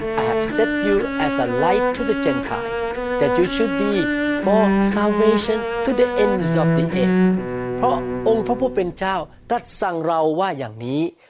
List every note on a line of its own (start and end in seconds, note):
0.00 0.49 A3
0.50 0.99 D4
1.01 1.46 C#4
1.46 1.95 B3
1.96 2.45 C#4
2.46 2.95 A#3
2.95 3.44 B3
3.45 3.94 C#4
3.94 4.42 D4
4.42 4.91 G3
4.93 5.42 G#3
5.42 5.89 A#3
5.89 6.39 B3
6.39 6.89 E3
6.92 7.37 F#3
7.37 8.85 B2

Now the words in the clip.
I have set you as a light to the Gentiles that you should be for salvation to the ends of the earth เพราะองค์พระผู้เป็นเจ้าตรัสสั่งเราว่าอย่างนี้